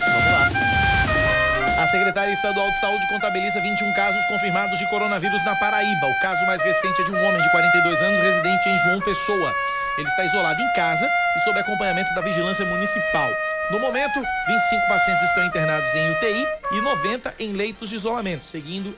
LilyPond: \new Staff \with { instrumentName = "trumpet" } { \time 4/4 \tempo 4 = 112 f''4 g''4 dis''4 f''4 | g''2 f''2~ | f''4.~ f''16 g''2 f''16~ | f''16 dis''8 cis''8 dis''8 f''4 dis''4 f''16~ |
f''8. cis''2 fis''4 f''16~ | f''4.~ f''16 fis''4 dis''4~ dis''16~ | dis''2 gis''8 fis''8 f''4~ | f''4 dis''2 cis''4 | }